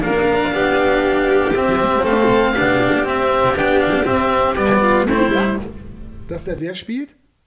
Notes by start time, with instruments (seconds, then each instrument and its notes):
0.00 double bass A#3, cello D4, violin A#4, oboe F5
0.52 double bass B3, violin G4
1.54 cello C4, double bass C4, oboe E5
2.02 double bass A3, violin A4, oboe F5
2.54 double bass B3, cello D4, violin G4
3.04 cello C4, double bass C4, oboe E5
3.56 double bass B3, cello D4, oboe G5
3.80 oboe F5
4.04 cello C4, double bass C4, oboe E5
4.55 double bass G3, cello B3, oboe D5
4.81 violin F4
5.06 double bass A3, cello C4, violin E4, oboe C5
5.31 double bass G3, cello E4